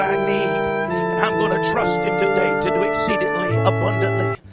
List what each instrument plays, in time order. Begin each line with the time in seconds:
0.00 tuba G3, trombone E4, horn A#4, trumpet G5
0.86 tuba F3, horn A4, trumpet A5
1.32 tuba E3
1.76 tuba F3, trombone D4, trumpet F5
2.18 tuba G3
2.65 tuba A3, trumpet E5
3.08 trumpet D5
3.48 tuba A2, trombone C#4, trumpet E5
3.94 horn G4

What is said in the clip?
I need. And I'm going to trust Him today to do exceedingly abundantly